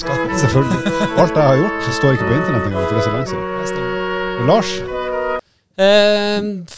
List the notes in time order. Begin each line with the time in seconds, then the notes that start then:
0.00 E3 E4 G#4 B4
0.27 F#3 A4
0.53 G#3 B4
0.84 E3
1.07 A3 C#5
1.37 A4
1.59 G#3
2.15 F#3 F#4 D#5
2.69 E3 G#4 B4 E5
3.24 F#3 F#4 A#4 C#5
4.86 B3 B4 D#5
5.11 A#4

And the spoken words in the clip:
skal? selvfølgelig. Alt jeg har gjort, står ikke på internett engang, for det er så lenge siden. Nei, stemmer det. Lars, Eh,